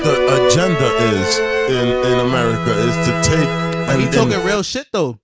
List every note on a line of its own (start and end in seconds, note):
0.00 0.55 B3
0.00 0.57 F#4
0.00 0.57 B4
0.00 0.57 D5
0.55 1.70 A3
0.55 1.72 A4
0.55 1.15 C#5
0.55 1.13 E5
1.13 1.73 C5
1.13 1.70 F#5
1.71 2.30 B3
1.71 2.30 F#4
1.71 4.57 B4
1.71 2.27 D#5
2.27 4.57 E3
2.27 4.30 G#4
2.27 4.27 E5
4.29 4.57 A4
4.29 4.57 F#5